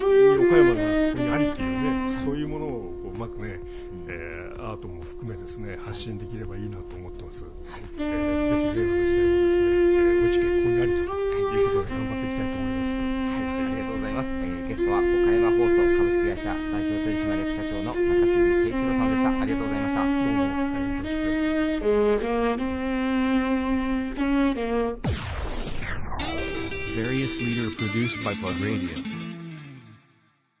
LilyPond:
\new Staff \with { instrumentName = "viola" } { \time 4/4 \tempo 4 = 77 g'8 f'8 dis'8 d'8 c'4 f'4~ | f'1~ | f'2~ f'16 d'4 f'8.~ | f'2~ f'16 g'4 c'8.~ |
c'2. f'4~ | f'4 dis'2 f'4 | c'4 cis'2 dis'4 | gis8 ais8 c'2 cis'8 ais8 | }